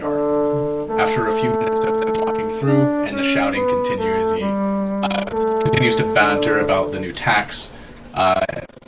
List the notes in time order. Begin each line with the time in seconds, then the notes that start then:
0.00 D3
0.87 A3
2.65 D4
3.10 C#4
3.53 B3
3.97 A3
4.39 G3
5.30 A3
6.18 D3